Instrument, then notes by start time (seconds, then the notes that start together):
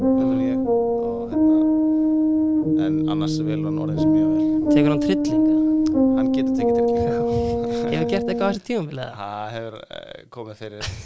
tuba
0.00 C4
0.64 A#3
1.31 D#4
2.62 D#3
3.96 D#4
4.65 D4
5.27 D#4
5.93 C4
6.58 A#3